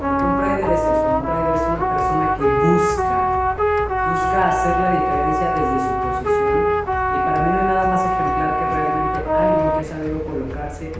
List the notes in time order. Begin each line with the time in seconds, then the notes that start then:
0.00 C#4
0.66 D#4
1.22 E4
1.79 F#4
2.40 G#4
2.97 F#4
3.58 G#4
3.89 F#4
6.24 G#4
6.86 F#4
9.25 D#4